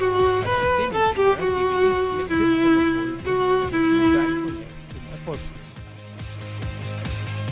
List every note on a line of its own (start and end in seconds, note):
0.00 0.45 F#4
0.45 0.91 B4
0.92 1.15 A4
1.16 1.39 G4
1.39 2.28 F#4
2.28 3.20 E4
3.25 3.71 F#4
3.71 4.63 E4